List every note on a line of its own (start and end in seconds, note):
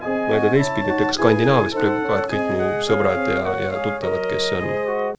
0.00 0.58 C4
0.00 0.30 G#4
0.00 0.58 D#5
0.00 0.57 G#5
0.30 0.55 F#4
0.55 0.83 C#4
0.55 0.84 E4
0.55 1.15 C#5
0.55 1.15 A5
0.83 1.11 D#4
0.83 1.16 F#4
1.16 1.73 E4
1.16 1.71 G#4
1.16 1.42 B4
1.16 1.73 G#5
1.42 1.70 A#4
1.71 2.01 D#4
1.71 2.28 A4
1.71 2.01 C5
1.71 2.27 F#5
2.01 2.29 C#4
2.01 2.30 C#5
2.27 2.58 C4
2.27 3.42 G#4
2.27 2.87 D#5
2.27 2.56 G#5
2.58 2.87 G#3
2.58 2.86 F#5
2.87 3.15 C#4
2.87 4.58 C#5
2.87 3.45 F5
3.15 3.44 C4
3.42 3.72 A#3
3.42 3.71 F#4
3.42 3.71 F#5
3.71 4.00 G#3
3.71 4.02 G#4
3.71 4.00 F5
4.01 4.58 F#3
4.01 4.59 A#4
4.01 5.15 D#5
4.59 5.15 G#3
4.59 4.87 G#4
4.59 5.15 C5
4.87 5.15 F#4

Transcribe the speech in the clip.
mõelda teistpidi, et ega Skandinaavias praegu ka, et kõik mu sõbrad ja, ja tuttavad, kes on